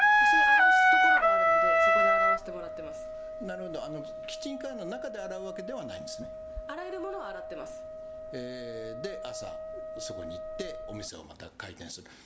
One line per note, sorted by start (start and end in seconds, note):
0.00 0.59 G#5
0.59 1.19 F#5
1.21 2.38 E5
2.38 11.08 D#5